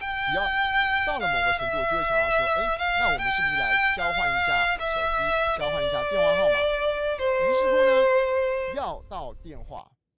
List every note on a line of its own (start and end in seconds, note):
0.00 1.20 G5
1.20 1.59 F5
1.59 2.78 E5
2.78 3.18 F5
3.18 3.97 G5
3.97 4.77 F5
4.79 5.59 E5
5.60 7.18 D5
7.18 8.78 C5